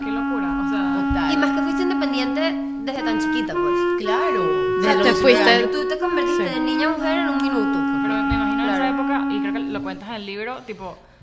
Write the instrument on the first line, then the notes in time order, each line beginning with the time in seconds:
clarinet
0.00 C#4
2.97 D#4
3.51 F4
4.01 F#4
5.98 F4
6.49 D#4
6.96 C#4